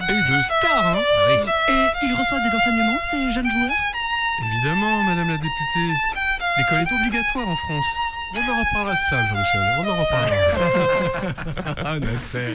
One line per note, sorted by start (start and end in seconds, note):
0.00 0.49 F#5
0.49 0.93 E5
0.93 1.43 D5
1.46 1.94 E5
1.94 3.41 F5
3.44 3.69 G5
3.69 3.93 G#5
3.93 4.42 A#5
4.42 5.40 A5
5.43 5.88 A#5
5.88 6.13 A5
6.15 6.39 G5
6.40 6.85 F5
6.85 7.10 G5
7.12 7.36 G#5
7.37 8.35 A#5
8.35 8.84 G#5
8.87 9.34 G5
9.34 9.83 F5
9.83 10.31 D#5
10.31 10.54 D5
10.54 11.28 C5